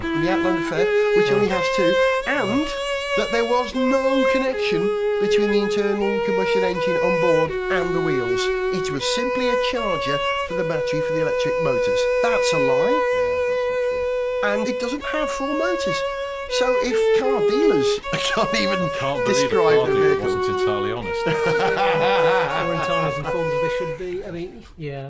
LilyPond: \new Staff \with { instrumentName = "violin" } { \time 4/4 \tempo 4 = 80 e'4 gis'4 c''4 cis''4~ | cis''4 c''4 gis'2 | ais'4 b'4 fis'2 | b'4 cis''4 b'2~ |
b'1 | cis''2 b'8 a'8 gis'4 | cis''4. b'8 a'8 g'8 fis'4 | ais'4 b'4 cis''4 b'4 | }